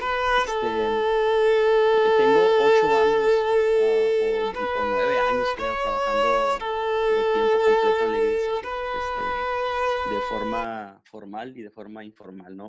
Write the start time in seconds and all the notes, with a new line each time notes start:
0.00 B4
0.46 A4
4.54 B4
5.58 C#5
6.59 A4
8.63 B4